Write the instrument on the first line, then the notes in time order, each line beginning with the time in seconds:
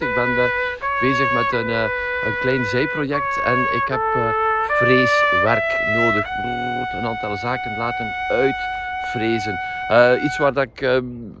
trumpet
0.00 B4
0.81 C#5
1.52 B4
3.12 C#5
3.91 A4
4.68 D5
5.46 E5
6.24 F#5